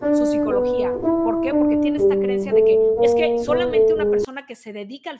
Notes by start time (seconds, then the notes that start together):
0.01 D4
0.49 B3
1.03 E4
1.50 D4
1.97 G3
2.50 A3
2.97 A#3
3.48 B3
3.71 A3
3.96 G#3